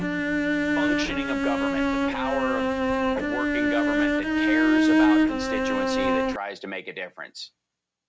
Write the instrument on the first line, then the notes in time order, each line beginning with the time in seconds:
cello
0.00 D4
1.09 C#4
2.12 C4
3.20 D4
4.23 D#4
5.28 C4